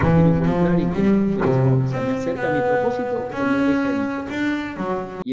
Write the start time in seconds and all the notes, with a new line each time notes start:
0.01 E3
0.45 F3
0.93 G3
1.45 C3
1.92 C4
2.36 B3
3.32 C#4
4.29 D4
4.77 F#3